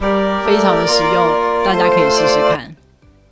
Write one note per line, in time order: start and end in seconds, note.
0.00 0.42 G3
0.00 0.87 G4
0.00 1.73 A#4
0.00 1.70 D5
0.43 0.86 A3
0.87 1.71 A#3
0.87 2.55 F4
1.70 2.55 A3
1.70 2.13 C5
1.70 2.55 C5
2.16 2.55 D5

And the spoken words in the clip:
非常的实用，大家可以试试看。